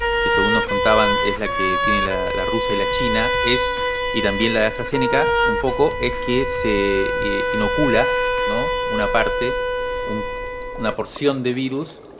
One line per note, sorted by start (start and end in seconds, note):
0.00 0.67 A#4
0.67 1.38 B4
1.43 2.09 C#5
2.09 4.91 B4
4.92 5.63 A#4
5.66 10.95 B4